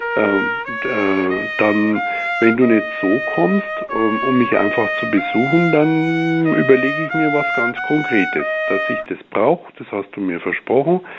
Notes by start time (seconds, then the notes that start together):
0.00 A#4
0.65 C#5
1.29 D#5
1.94 F5
2.60 D#5
3.88 C#5
4.52 D#5
5.16 F5
5.79 F#5
6.44 D#5
7.09 F5
7.75 F#5
8.38 D#5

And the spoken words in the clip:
äh, äh, dann, wenn du nicht so kommst, um, um mich einfach zu besuchen, dann überlege ich mir was ganz Konkretes, dass ich das brauche, das hast du mir versprochen,